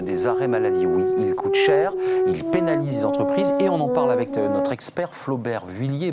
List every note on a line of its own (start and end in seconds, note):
0.00 1.39 F#4
1.39 1.87 G4
1.89 2.37 F#4
2.37 2.84 E4
2.84 3.79 C#4
3.79 4.25 B3
4.25 4.72 C#4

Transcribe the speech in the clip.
des arrêts maladie. Oui, il coûte cher, il pénalise les entreprises et on en parle avec euh, notre expert Flaubert Vuillier.